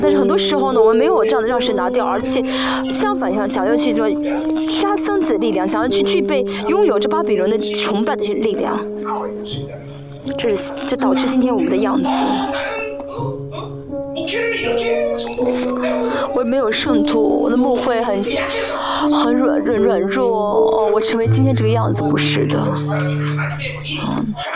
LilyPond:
\new Staff \with { instrumentName = "tuba" } { \time 4/4 \tempo 4 = 82 g4 a4 b4 c'4~ | c'4 d'4 dis'2 | g4 gis2.~ | gis4 cis4 cis'4 c'4~ |
c'4 cis'4 cis4 cis'4 | ais4 b4 cis'4 d'4 | b4 cis'4 d'4 g4 | a4 a,4 d2 | }